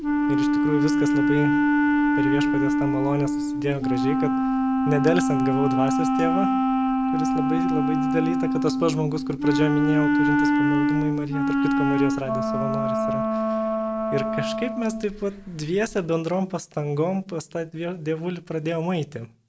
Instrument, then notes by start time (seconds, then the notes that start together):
clarinet
0.00 D4
3.78 C4
9.39 D4
11.27 C#4
12.24 A3